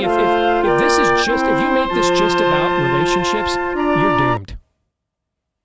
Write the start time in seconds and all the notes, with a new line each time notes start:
0.00 A3 F4 C5 F5
0.62 A#3 D5 G5
1.26 C4 E4 C5
1.88 F3 F4 A5
3.12 F4
3.74 D4 D5 A#5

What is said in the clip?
If if if this is just if you make this just about relationships, you're doomed.